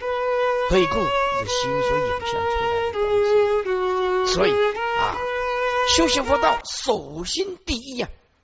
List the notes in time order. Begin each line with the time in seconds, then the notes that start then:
0.00 B4
0.72 C#5
1.46 B4
2.20 A#4
2.93 G#4
3.65 F#4
4.39 G#4
4.75 A#4
5.13 B4
6.24 A#4